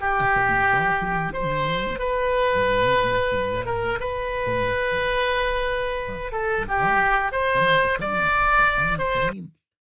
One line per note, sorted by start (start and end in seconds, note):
0.00 1.33 G4
1.33 1.99 C5
1.99 3.65 B4
3.65 3.98 A#4
4.00 6.31 B4
6.31 6.65 A4
6.68 7.31 G4
7.31 7.98 C5
8.00 8.98 D5
8.98 9.31 C5